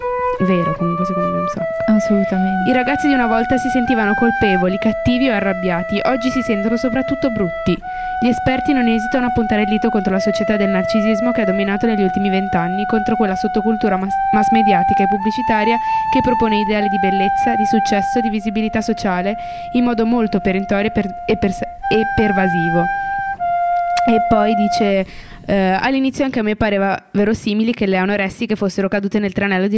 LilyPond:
\new Staff \with { instrumentName = "flute" } { \time 4/4 \tempo 4 = 77 b'8 cis''8 d''4 e''4 fis''4~ | fis''4 g''4 e''2~ | e''2 fis''2~ | fis''4 e''2 fis''4~ |
fis''2 g''4. a''8~ | a''4. g''2 f''8~ | f''1 | g''2 f''2 | }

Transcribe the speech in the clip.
Vero, comunque secondo me un sacco. Assolutamente. I ragazzi di una volta si sentivano colpevoli, cattivi o arrabbiati, oggi si sentono soprattutto brutti. Gli esperti non esitano a puntare il dito contro la società del narcisismo che ha dominato negli ultimi vent'anni, contro quella sottocultura mass, mass mediatica e pubblicitaria che propone ideali di bellezza, di successo, di visibilità sociale in modo molto perentorio e, per- e pers- e pervasivo. E poi dice: eh, All'inizio anche a me pareva verosimile che le anoressiche fossero cadute nel tranello di